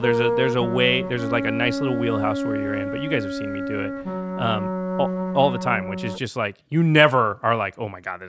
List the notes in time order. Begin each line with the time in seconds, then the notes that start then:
0.00 A#3
0.58 F#3
1.12 C#4
4.04 F#3